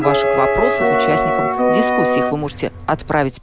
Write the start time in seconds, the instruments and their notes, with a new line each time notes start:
0.00 tuba C#4, trombone G#4, horn C#5, trumpet E5
0.79 tuba A#3, trombone F#4
1.56 tuba B3, horn B4, trumpet D#5